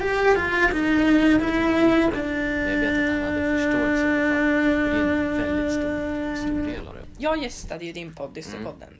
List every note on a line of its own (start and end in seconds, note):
0.00 0.35 G4
0.35 0.71 F4
0.71 1.39 D#4
1.39 2.10 E4
2.14 6.73 D4